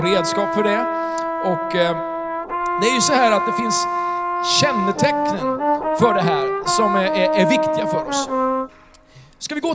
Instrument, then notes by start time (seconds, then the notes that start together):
trombone
0.00 E4
2.50 F4
4.96 D4
5.38 C4
5.58 D4
5.82 D#4
6.00 F4
6.20 G4
6.65 F4
7.04 D#4
8.06 C#4
8.27 C4